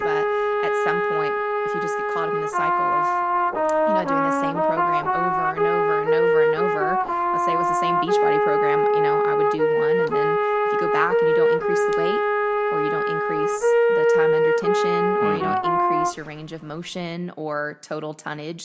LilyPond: \new Staff \with { instrumentName = "trombone" } { \time 4/4 \tempo 4 = 119 gis'1~ | gis'4 f'2 dis'4 | cis'4 dis'8 f'8 fis'4 gis'4 | ais'4 gis'8 fis'8 f'2 |
gis'2. ais'4 | gis'2 ais'4 gis'4~ | gis'2. ais'4~ | ais'4 gis'4. fis'8 f'4 | }